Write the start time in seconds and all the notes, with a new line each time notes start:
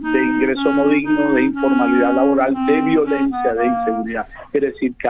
0.00 D#4
0.52 C#4
1.01 D#4
1.51 C#4
2.50 C4
3.03 C#4
3.28 B3
3.54 A#3